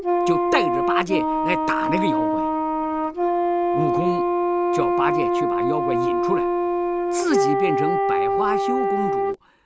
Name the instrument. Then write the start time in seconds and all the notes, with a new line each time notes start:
saxophone
0.00 F4
1.05 D#4
3.12 F4
7.27 G4